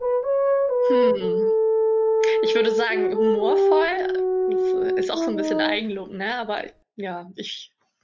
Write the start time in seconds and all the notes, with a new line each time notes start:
0.00 B4
0.23 C#5
0.69 B4
1.20 A4
2.90 F#4
3.14 A4
3.38 G4
3.91 F#4
5.12 E4
5.31 D#4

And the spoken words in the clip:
hm. Ich würde sagen, humorvoll. Das ist auch so ein bisschen Eigenlob, ne? Aber ja, ich